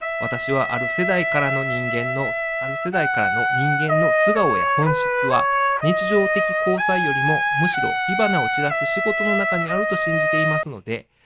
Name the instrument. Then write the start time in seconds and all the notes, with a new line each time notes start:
trumpet
0.00 E5
2.92 F#5
3.88 D#5
4.35 C#5
4.85 B4
5.30 C#5
5.80 D#5
6.77 G#5
7.73 F#5
8.70 E5
9.68 D#5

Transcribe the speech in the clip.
私はある世代からの人間のある世代からの人間の素顔や本質は日常的交際よりもむしろ火花を散らす仕事の中にあると信じていますので